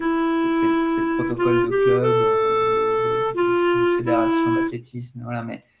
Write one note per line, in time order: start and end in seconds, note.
0.00 1.35 E4
1.36 1.69 F4
1.69 2.00 G4
2.00 3.34 A4
3.34 4.02 F4
4.03 4.70 E4